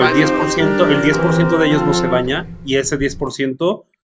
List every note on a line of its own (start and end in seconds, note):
0.00 0.57 C4
0.00 0.56 D#4
0.00 1.67 G4
0.00 0.58 C5
0.57 0.84 G3
0.57 1.11 D4
0.57 1.70 A#4
0.84 1.12 F3
1.11 1.71 E3
1.11 2.23 C4
1.67 2.27 F3
1.67 2.23 F4
1.67 2.27 A4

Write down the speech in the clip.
El baño- 10%, el 10% de ellos no se baña y ese 10%